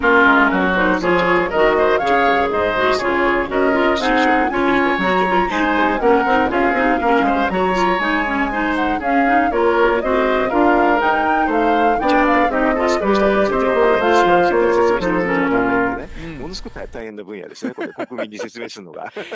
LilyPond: <<
  \new Staff \with { instrumentName = "flute" } { \time 4/4 \tempo 4 = 120 ais'4. c''8 cis''4 dis''4 | f''4 dis''4 cis''4 dis''4 | fis''4 gis''4 ais''4 gis''4 | fis''4 f''2 ais''4 |
gis''4. fis''8 f''4 cis''4 | dis''4 f''4 g''4 f''4 | g''8 f''8 dis''4 d''4 dis''4 | f''4 cis''4 c''8 ais'4. | }
  \new Staff \with { instrumentName = "oboe" } { \time 4/4 f'4 fis'4 gis'4 ais'8 c''8 | cis''4 c''4 gis'4 ais'4 | gis'4 cis''2 c''4 | ais'4 gis'4 ais'8 c''8 cis''4~ |
cis''4 c''4 gis'4 ais'4 | c''4 ais'2 c''4 | d''4 g'8 a'8 b'4 c''4~ | c''4. ais'8 a'4 f'4 | }
  \new Staff \with { instrumentName = "clarinet" } { \time 4/4 cis'4. dis'8 f'4 fis'4 | gis'4. fis'8 f'4 fis'8 f'8 | dis'4 f'4 fis'8 f'8 dis'4 | cis'8 dis'8 f'8 dis'8 cis'4 fis'8 f'8 |
dis'8 cis'8 dis'4 cis'8 dis'8 f'4 | fis'4 f'4 dis'2 | d'4 dis'8 f'8 g'2 | f'2 dis'8 cis'4. | }
  \new Staff \with { instrumentName = "bassoon" } { \time 4/4 ais8 gis8 fis4 f4 dis4 | cis4 gis,4 cis4 cis'4 | c'4 cis'4 fis4 gis4 | ais8 c'8 cis'8 c'8 ais8 gis8 fis4 |
gis2 cis'4 ais4 | c'4 d'4 dis'4 a4 | b4 c'4 g4 c'8 ais8 | a8 f8 ais4 f4 ais,4 | }
>>